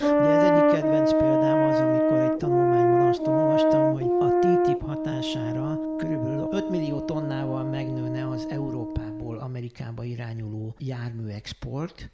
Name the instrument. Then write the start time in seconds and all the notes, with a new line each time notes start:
horn
0.00 D4
0.79 D#4
2.41 F4
3.17 D#4
4.00 F4
4.80 D#4